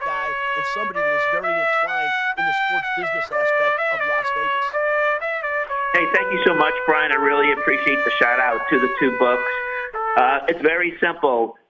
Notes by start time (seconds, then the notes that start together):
0.00 C#5
0.94 D5
1.42 E5
1.87 F#5
2.36 G5
2.82 F#5
3.02 E5
3.31 D5
3.78 E5
3.99 D5
4.23 C#5
4.72 D5
5.21 E5
5.42 D5
5.68 C#5
6.15 B4
7.09 A4
7.56 D5
8.50 C#5
8.97 B4
9.94 A4